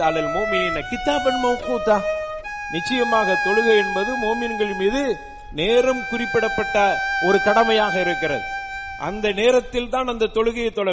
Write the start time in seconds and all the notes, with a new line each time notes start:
0.00 E5
0.80 F#5
1.62 D#5
2.43 G#5
5.66 G5